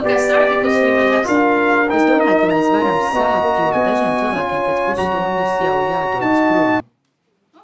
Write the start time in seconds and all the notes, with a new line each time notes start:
0.00 B3 G4 D5
0.61 C4 C5 D#5
1.24 D4 F4 A#4 F5
1.89 D#4 G5
2.19 D#5
2.49 A#5
2.80 C#4 F4
3.11 B3 F#4 D#5
3.41 A#3
3.72 B3 G#5
4.32 C#4 F4
4.38 C#5
4.97 F#3 F#4 A#5
5.59 F#4
6.20 D#4 D#5 A5